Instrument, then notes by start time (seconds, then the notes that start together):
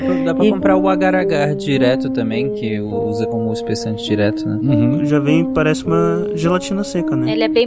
tuba
0.00 C4
0.60 D4
1.19 G3
1.74 C4
2.30 G#3
2.91 A#3
4.07 D#4
4.67 D4
5.25 C4
5.84 G#3
6.43 C#4
6.97 D#4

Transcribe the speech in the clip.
pra, dá pra e... comprar o agar-agar direto também, que usa como espessante direto, né? Uhum. Já vem, parece uma gelatina seca, né? Ele é bem